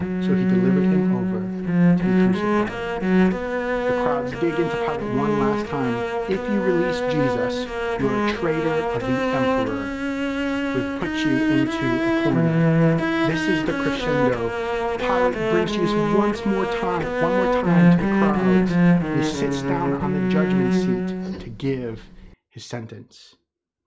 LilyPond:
\new Staff \with { instrumentName = "cello" } { \time 4/4 \tempo 4 = 90 fis2~ fis8 f8 fis8 gis8 | ais8 fis8 b4. ais4 gis8~ | gis8 ais4 b2 ais8 | gis8 ais4 c'4 cis'4.~ |
cis'8 dis'4 e'4 e4 e'8 | dis'8 cis'8 b8 ais4 b8 a8 gis8~ | gis8 ais4 b4 f8 g8 fis8 | f8 dis8 cis4 fis2 | }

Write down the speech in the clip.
So he delivered him over to be crucified. The crowds dig into Pilate one last time. If you release Jesus, you're a traitor of the emperor. We've put you into a corner. This is the crescendo. Pilate brings Jesus once more time, one more time to the crowds, and he sits down on the judgment seat to give his sentence.